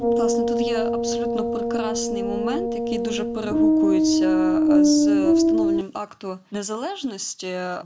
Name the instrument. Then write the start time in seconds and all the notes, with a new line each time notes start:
tuba
0.00 A#3
3.50 D#4
4.66 D4
5.23 E4